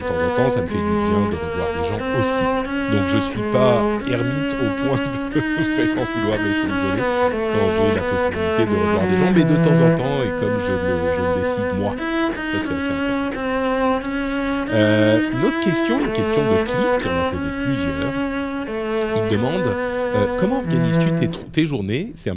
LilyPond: \new Staff \with { instrumentName = "cello" } { \time 4/4 \tempo 4 = 90 b4 gis4 ais4 c'4 | cis'4 gis4 cis'2 | dis'4 e'8 dis'8 cis'8 b8 a4 | b8 a8 gis8 fis8 e4 b4~ |
b2 e'8 dis'8 cis'4 | c'4 cis'4 dis'4 e'4 | a4 b8 c'8 cis'2 | a4 b2 e4 | }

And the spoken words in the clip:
temps en temps, ça me fait du bien de revoir des gens aussi. Donc je suis pas ermite au point de vraiment vouloir rester isolé quand j'ai la possibilité de revoir des gens, mais de temps en temps, et comme je le, je le décide moi, ça c'est assez important. Euh, une autre question, une question de Cliff qui en a posé plusieurs. Il demande euh, comment organises-tu tes, journées? C'est un